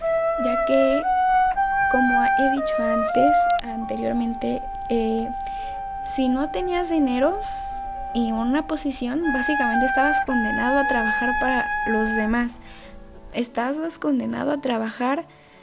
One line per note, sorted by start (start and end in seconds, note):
0.00 1.02 E5
1.02 1.53 F#5
1.55 2.56 G5
2.56 3.07 D#5
3.07 3.57 F5
3.57 9.21 G5
9.22 9.73 G#5
9.73 10.24 G5
10.28 12.33 G#5